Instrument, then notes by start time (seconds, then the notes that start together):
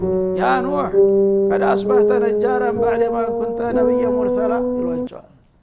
tuba
0.00 F#3
0.91 G3
1.83 G#3
2.76 A#3
3.72 B3